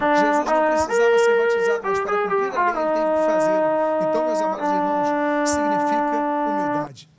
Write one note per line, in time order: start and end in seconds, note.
0.00 0.46 D4
0.46 0.88 D#4
0.88 1.80 A#4
1.84 2.07 G4
2.07 2.29 G#4
2.29 2.52 G4
2.55 2.74 F4
2.74 4.57 D#4
4.58 6.87 D4